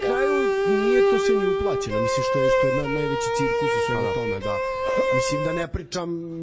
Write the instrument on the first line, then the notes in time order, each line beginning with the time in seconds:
violin
0.00 G4
1.89 C5
2.82 A#4
4.41 C5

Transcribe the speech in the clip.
kraju nije to sve ni uplaćeno. Mislim što je što je na, najveći cirkus u svemu Pa da. tome, da. Mislim da ne pričam